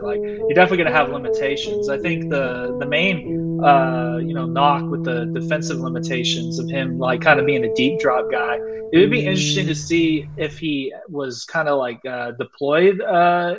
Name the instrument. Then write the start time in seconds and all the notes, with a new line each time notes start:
tuba
0.00 G#3
0.38 A3
0.84 B3
1.23 A3
1.64 G#3
2.00 E3
2.42 B3
3.25 E3
7.30 A3
8.94 D3